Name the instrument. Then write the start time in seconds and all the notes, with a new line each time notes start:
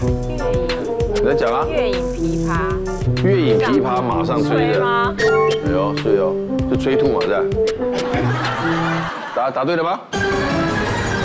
tuba
0.00 B2
0.41 B3
0.87 A#3
1.07 G#3
1.29 A#3
1.74 B3
2.17 E3
2.56 F#3
3.05 B2
3.44 A3
3.69 G3
3.89 F#3
4.10 E3
4.30 D3
4.73 G3
5.19 A3
5.61 D3
6.05 G3
6.47 C4
6.91 A3
7.35 G3
7.54 A3
7.78 B3
8.20 B2
8.60 E3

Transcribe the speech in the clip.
月影。你在讲啊？月影琵琶。月影琵琶马上吹的。吗？哎呦，是哦，就催吐嘛，是吧？答答对了吗？